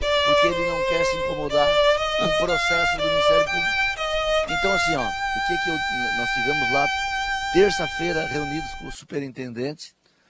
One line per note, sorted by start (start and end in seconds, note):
0.02 0.50 D5
0.50 1.49 C5
1.49 1.97 D5
1.97 2.46 D#5
2.48 2.98 F5
2.98 3.46 D5
3.46 3.96 G5
3.96 4.46 D#5
4.48 4.97 F5
4.97 8.94 G5